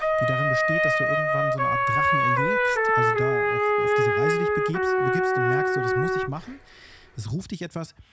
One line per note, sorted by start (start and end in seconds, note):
0.00 1.58 D#5
1.58 2.36 C#5
2.36 2.76 B4
2.76 3.14 A4
3.14 4.72 G#4
4.74 6.32 F#4